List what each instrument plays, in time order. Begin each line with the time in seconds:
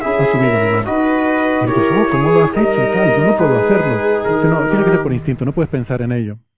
0.00 tuba C#4, trombone E4, viola G#4, trumpet E5
0.42 viola A#4
0.85 tuba D#4, trombone F#4, viola B4, trumpet D#5
1.67 tuba E4, trombone G4, viola A#4, trumpet C#5
2.12 viola G#4, trombone G#4
2.53 tuba G3, trombone D#4, viola A#4, trumpet D#5
3.38 tuba G#3, viola G#4, trumpet B4
4.24 tuba D#3, trumpet A#4
4.68 viola G4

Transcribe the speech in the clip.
ha subido a mi mano. Y el otro dice, oh, ¿cómo lo has hecho y tal? Yo no puedo hacerlo. Dice, no, tiene que ser por instinto, no puedes pensar en ello.